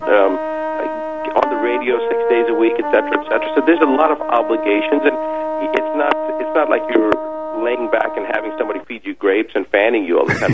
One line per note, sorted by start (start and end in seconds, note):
0.00 1.39 D#4
1.39 1.85 D4
1.88 2.80 A#3
2.80 3.25 D4
3.25 3.72 D#4
3.74 4.19 D4
4.19 8.84 D#4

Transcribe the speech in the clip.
Um, on the radio six days a week, et cetera, et cetera. So there's a lot of obligations, and it's not it's not like you're laying back and having somebody feed you grapes and fanning you all the time.